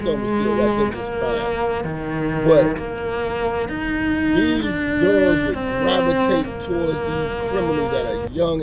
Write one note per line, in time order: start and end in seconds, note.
0.00 0.92 G#3
0.93 1.84 A#3
1.84 2.76 D#3
2.77 3.68 A#3
3.68 4.60 D#4
4.62 5.53 D4
5.53 6.44 C4
6.44 8.27 A#3